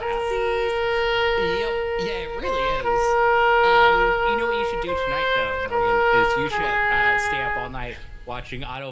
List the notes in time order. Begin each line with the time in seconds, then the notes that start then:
0.00 A#4
2.42 C5
2.83 A#4
4.87 C5
5.70 A#4
6.50 G#4